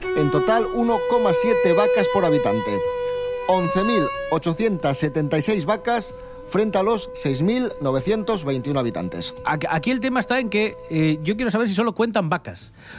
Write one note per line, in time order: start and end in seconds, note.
0.02 0.88 F#4
0.88 3.51 B4
3.51 4.39 C#5
4.39 11.45 B4